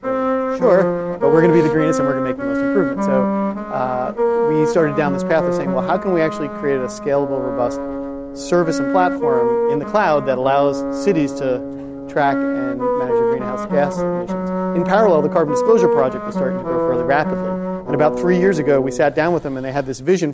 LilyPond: \new Staff \with { instrumentName = "bassoon" } { \time 4/4 \tempo 4 = 101 c'4 f4 ais4 c'4 | cis'4 g4 gis4 ais4 | gis8 fis8 f8 fis8 gis2 | cis2~ cis8 cis'4 ais8~ |
ais8 gis4 cis2~ cis8~ | cis8 cis'4 b8 ais8 gis8 fis8 f8 | fis2 b8 ais8 gis8 fis8 | e4 fis4 b,2 | }